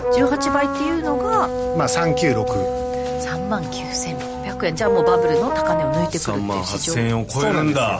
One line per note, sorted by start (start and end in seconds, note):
0.00 0.32 B3
0.33 0.98 C#4
0.98 4.81 B3
4.81 5.46 A#3
5.48 6.13 D#4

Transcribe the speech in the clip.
18倍っていうのがまあ396 3万9600円。じゃあもうバブルの高値を抜いてくるって3万いう市場。8000円を超えるんだ。